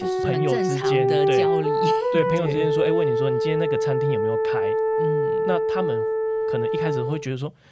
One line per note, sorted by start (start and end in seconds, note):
0.00 0.81 F#4
0.81 1.61 G4
1.61 2.00 A4
2.00 2.41 B4
2.43 7.30 A4